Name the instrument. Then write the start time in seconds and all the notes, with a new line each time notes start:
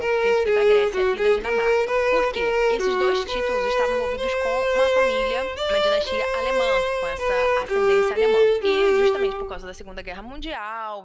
violin
0.00 A#4
0.45 G#4
0.93 F#4
1.17 G#4
1.43 A#4
1.86 B4
2.33 A#4
2.79 F#4
3.27 B4
4.17 C5
5.56 D5
6.05 C5
7.18 B4
7.68 G4
8.15 A4
8.61 G4